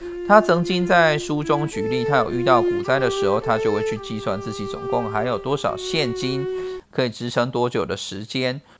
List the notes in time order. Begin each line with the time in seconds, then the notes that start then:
0.00 F4
1.42 E4
1.73 A4
2.27 F4
2.84 G4
3.41 A4
3.96 G4
5.67 F#4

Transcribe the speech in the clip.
他曾经在书中举例，他有遇到股灾的时候，他就会去计算自己总共还有多少现金可以支撑多久的时间。